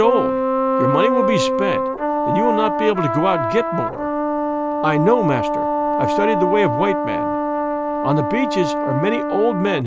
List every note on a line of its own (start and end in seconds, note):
0.01 1.98 C4
1.98 2.94 D4
2.94 3.93 E4
3.93 9.82 D4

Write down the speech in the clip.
old, your money will be spent, and you will not be able to go out and get more. I know, master. I've studied the way of white men. On the beaches are many old men